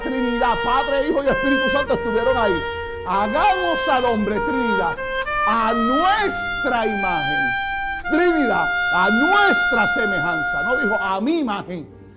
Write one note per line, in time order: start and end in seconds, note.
0.00 1.21 A#4
1.25 1.86 C5
1.86 3.10 A#4
3.12 4.34 C5
4.34 4.96 A#4
4.96 5.25 C5
5.25 5.56 D5
5.57 6.19 D#5
6.20 6.80 F5
6.80 8.04 G5
8.04 11.12 F5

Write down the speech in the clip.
Trinidad, Padre, Hijo y Espíritu Santo estuvieron ahí. Hagamos al hombre, Trinidad, a nuestra imagen. Trinidad, a nuestra semejanza. No dijo a mi imagen